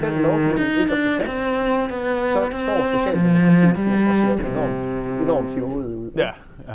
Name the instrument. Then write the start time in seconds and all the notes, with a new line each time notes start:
cello
0.00 D#3
0.57 D#4
0.88 D4
1.26 C4
1.89 B3
2.51 C4
3.13 F3
3.75 G3
4.42 C3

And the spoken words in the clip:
den lovgivning ikke er på plads, så står Socialdemokratiet jo og ser enormt, enormt fjollet ud. Ja, ja.